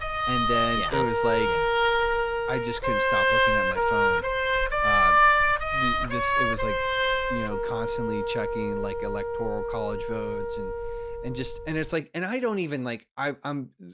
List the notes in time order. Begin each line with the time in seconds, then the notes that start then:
0.00 D#5
0.92 A#4
2.82 C5
3.75 A#4
4.22 C5
4.70 D5
5.60 D#5
6.09 C#5
6.58 C5
7.50 A#4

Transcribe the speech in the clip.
and then Yeah. it was like yeah. I just couldn't stop looking at my phone. Uh, th- this it was like you know constantly checking like electoral college votes and and just and it's like and I don't even like I I'm